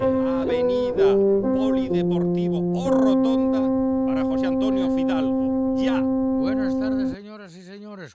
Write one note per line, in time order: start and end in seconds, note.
0.00 0.47 C4
0.47 0.94 B3
0.95 1.43 G3
1.43 1.88 C4
1.88 2.84 F3
2.84 7.13 C4